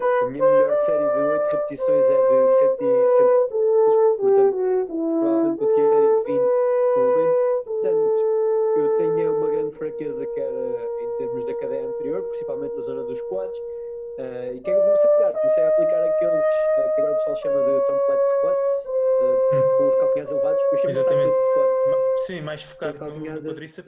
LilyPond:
\new Staff \with { instrumentName = "horn" } { \time 4/4 \tempo 4 = 86 b'8 c''8 d''4. c''4. | b'4 a'4 g'8 fis'8 e'4 | a'4 b'2 a'4~ | a'2 ais'2~ |
ais'1~ | ais'4 d''4 dis''2~ | dis''4 cis''2 c''4~ | c''4 cis''4 c''2 | }